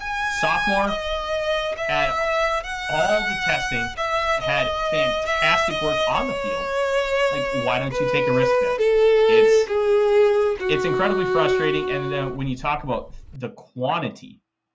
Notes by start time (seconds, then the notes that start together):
0.00 G#5
0.87 D#5
1.76 E5
2.63 F#5
3.97 E5
4.40 D#5
5.25 E5
5.70 D#5
6.13 C#5
7.91 B4
8.78 A4
9.67 G#4
10.59 F#4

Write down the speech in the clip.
Sophomore had all the testing, had fantastic work on the field. Like, why don't you take a risk there? It's it's incredibly frustrating. And then when you talk about the quantity,